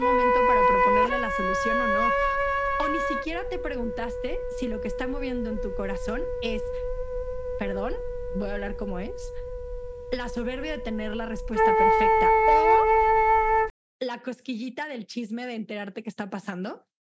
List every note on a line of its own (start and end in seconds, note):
0.00 1.07 B4
1.09 3.23 C#5
3.23 11.54 B4
11.54 13.69 A4